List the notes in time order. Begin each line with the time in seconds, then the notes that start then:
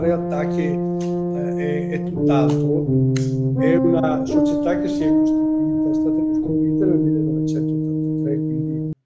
0.01 F3
2.16 D3
2.86 C3
3.55 C4
4.30 D4
4.99 D#4
6.45 D#3